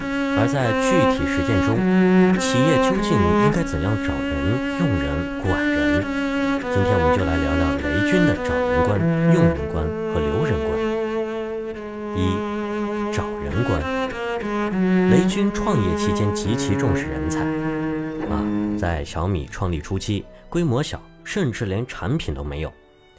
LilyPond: \new Staff \with { instrumentName = "cello" } { \time 4/4 \tempo 4 = 102 cis'4 c'4 cis'4 fis4 | c'4 gis4 cis'2~ | cis'4~ cis'16 d'4 cis'4 b8.~ | b16 cis'4 d'4 b4 e8.~ |
e16 a2.~ a8. | gis2. cis'8 c'8 | ais8 gis8 fis4 gis2 | cis4 dis2 gis,4 | }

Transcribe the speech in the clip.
而在具体实践中，企业究竟应该怎样找人、用人、管人？今天我们就来聊聊雷军的找人观、用人观和留人观。一，找人观。雷军创业期间极其重视人才，啊，在小米创立初期，规模小，甚至连产品都没有，